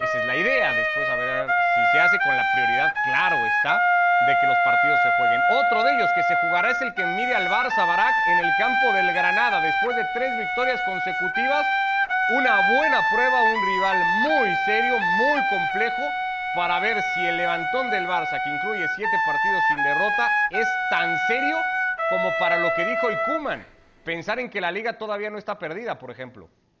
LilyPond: \new Staff \with { instrumentName = "trumpet" } { \time 4/4 \tempo 4 = 82 dis''2 f''4 g''4 | gis''4 f''2.~ | f''4. fis''4 a''4 g''8~ | g''8 gis''8 g''8 fis''2 g''8~ |
g''8 fis''8 g''8 a''4 b''8 a''8 g''8~ | g''8 a''8 g''8 fis''2~ fis''8~ | fis''2 a''4 gis''4 | fis''2 e''2 | }